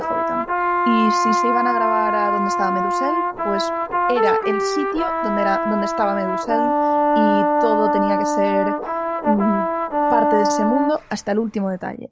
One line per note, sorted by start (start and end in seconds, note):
0.00 0.48 E4
0.48 3.35 F4
3.37 3.90 E4
3.91 4.15 F4
4.15 4.41 A4
4.42 4.94 G4
4.97 6.47 E4
6.47 8.82 D4
8.86 9.23 E4
9.23 9.36 D4
9.39 9.91 E4
9.91 10.95 D4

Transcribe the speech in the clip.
Hobbiton. Y si se iban a grabar a donde estaba Medusel, pues era el sitio donde, era, donde estaba Medusel y todo tenía que ser mm, parte de ese mundo hasta el último detalle.